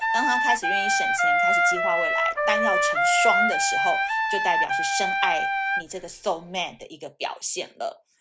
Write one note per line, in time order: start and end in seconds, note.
0.00 0.58 A5
0.62 1.18 G5
1.18 1.75 F5
1.75 2.34 E5
2.36 2.94 D5
2.94 3.52 F5
3.52 4.08 G5
4.08 4.66 A5
4.68 5.85 G5